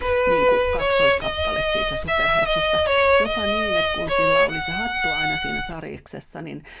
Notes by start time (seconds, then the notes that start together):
0.01 B4
0.78 C#5
1.21 D#5
2.07 E5
2.45 D#5
2.86 C#5
3.25 D#5
4.08 C#5
4.48 F#5